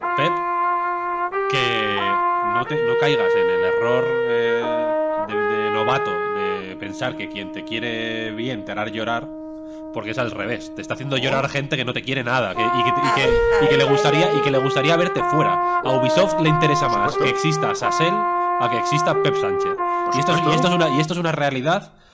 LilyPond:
\new Staff \with { instrumentName = "trombone" } { \time 4/4 \tempo 4 = 91 f'2 g'4 f'4 | ais'2. dis'4 | gis'2 dis'2~ | dis'1~ |
dis'2. f'4 | ais'4 gis'4 g'4 f'4 | dis'4 f'4 g'4 f'4~ | f'4 g'4 f'2 | }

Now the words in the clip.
Pep, que no, te, no caigas en el error eh, de, de novato de pensar que quien te quiere bien te hará llorar. Porque es al revés. Te está haciendo llorar gente que no te quiere nada. que- y, que, y, que, Ay, y que ay, le gustaría, ay. y que le gustaría verte fuera. A Ubisoft le interesa más supuesto. que exista Sassel a que exista Pep Sánchez. Y esto, es, y, esto es una, y esto es una realidad